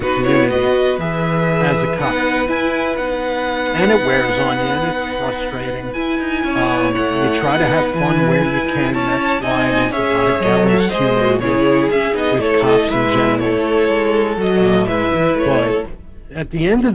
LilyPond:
<<
  \new Staff \with { instrumentName = "violin" } { \time 4/4 \tempo 4 = 121 b'8 cis''8 dis''4 e''2 | fis''4 gis''4 fis''2~ | fis''1 | gis''2 fis''2 |
gis''2 a''4 gis''4 | e''4 dis''8 e''16 fis''16 dis''4 cis''4 | e''8 dis''8 cis''8 dis''8 e''4 cis''4~ | cis''4 dis''4 e''4 cis''4 | }
  \new Staff \with { instrumentName = "violin" } { \time 4/4 fis'4 b'2.~ | b'1~ | b'1~ | b'4 cis''2 b'4~ |
b'2 cis''4 dis''4 | cis''2 c''4 gis'4~ | gis'4 a'4 b'4 a'4~ | a'2 b'4. a'8 | }
  \new Staff \with { instrumentName = "viola" } { \time 4/4 dis'8 e'8 fis'4 gis'2 | dis'4 e'4 dis'2~ | dis'1 | e'2. dis'4 |
e'2. dis'4 | gis'4 a'4 gis'8 fis'8 e'4 | cis'8 dis'8 e'2.~ | e'4 fis'4 e'2 | }
  \new Staff \with { instrumentName = "cello" } { \time 4/4 b2 e2 | b4 e'4 b2~ | b1 | e'8 dis'8 cis'8 b8 a4 b4 |
e4 e'8 dis'8 cis'4 c'4 | cis'4 fis4 gis4 cis4 | cis'8 b8 a4 gis4 a4 | gis4 fis4 gis8 e8 a4 | }
>>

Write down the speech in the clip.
a community as a cop, and it wears on you, and it's frustrating. Um, you try to have fun where you can. That's why there's a lot of gallows humor with with cops in general. Um, but at the end of